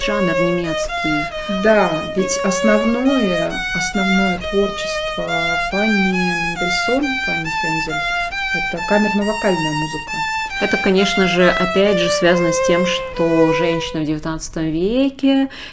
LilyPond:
\new Staff \with { instrumentName = "violin" } { \time 4/4 \tempo 4 = 137 cis''4. dis''8 f''4 dis''4~ | dis''4 cis''2 dis''4 | fis''4 f''4 dis''2 | f''4 g''4 gis''4 f''4 |
g''4 a''4 f''4 g''4 | a''4 ais''2 a''4 | g''4 f''4 e''4 d''4 | c''2 b'2 | }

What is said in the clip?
жанр немецкий. Да, ведь основное, основное творчество Фанни Мендельсон, Фанни Хензель, это камерно-вокальная музыка. Это, конечно же, опять же связано с тем, что женщины в XIX веке